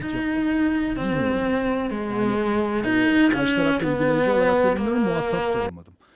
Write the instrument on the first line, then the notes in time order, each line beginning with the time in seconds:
cello
0.01 D#4
0.96 C4
1.90 G#3
2.84 D#4
3.33 C#4
3.83 B3
4.77 A#3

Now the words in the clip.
hiç yapmadım. Bilmiyorum o yüzden. Yani e, karşı tarafta uygulayıcı olarak da bilmiyorum, muhatap da olmadım.